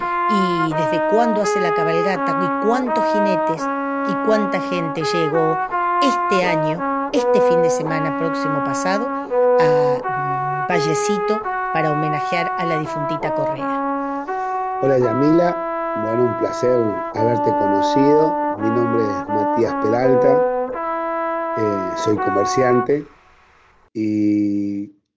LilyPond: \new Staff \with { instrumentName = "trombone" } { \time 4/4 \tempo 4 = 84 f'4 dis'4 gis'4 cis'4 | dis'4 cis'2 gis'8 fis'8 | f'4 dis'8 cis'8 b4 cis'4~ | cis'4 b4 fis'4 gis'4 |
fis'2 e'8 dis'8 cis'4 | fis'4 e'2. | d'2 cis'4 d'8 cis'8 | b4 e'2 fis'4 | }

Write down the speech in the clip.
Y desde cuándo hace la cabalgata y cuántos jinetes y cuánta gente llegó este año, este fin de semana próximo pasado, a mm, Vallecito para homenajear a la difuntita Correa. Hola Yamila, bueno, un placer haberte conocido. Mi nombre es Matías Peralta, eh, soy comerciante y